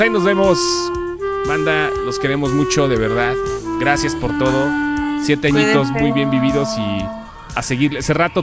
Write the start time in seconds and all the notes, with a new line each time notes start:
0.00 F4
1.17 G4
2.41 F#4
3.01 G4
3.61 E4
4.23 D4
5.44 C#4
6.05 A3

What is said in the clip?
ahí nos vemos, banda, los queremos mucho, de verdad. Gracias por todo. Siete añitos Cuídense. muy bien vividos y a seguir. Ese rato